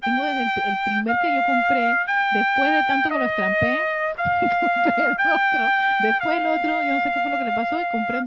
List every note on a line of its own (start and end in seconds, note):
0.01 1.05 G5
1.07 2.07 F5
2.07 3.10 G5
3.10 4.13 D#5
4.17 5.18 F5
5.18 6.20 G5
6.20 8.26 F5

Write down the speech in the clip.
Tengo desde el, el primer que yo compré, después de tanto que lo estrampé, y compré el otro. Después el otro, yo no sé qué fue lo que le pasó, y compré un